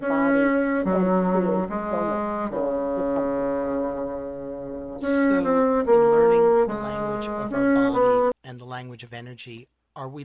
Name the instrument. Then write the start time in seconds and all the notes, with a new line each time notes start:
bassoon
0.01 C#4
0.84 F#3
1.69 G#3
2.50 C#3
5.01 C#4
5.43 C4
5.85 A#3
6.66 G#3
7.50 C#4
7.93 B3